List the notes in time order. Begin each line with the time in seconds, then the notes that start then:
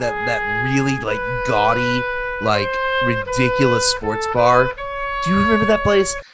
0.00 G#4
1.06 B4
2.51 C5
3.26 B4
4.02 A4
4.36 B4
4.77 C#5